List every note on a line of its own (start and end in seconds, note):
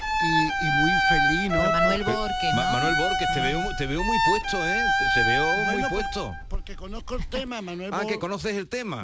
0.00 0.48 A5
0.48 1.48 G5
1.49 1.99 E5
2.00 3.98 F#5
3.98 4.43 A5
4.43 6.41 G5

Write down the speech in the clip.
y, y muy feliz, ¿no? Por Manuel Porque- Borque, Ma- Manuel Borges, te veo, te veo muy puesto, ¿eh? Te, te veo muy por- puesto. Porque conozco el tema, Manuel Ah, Bor- que conoces el tema.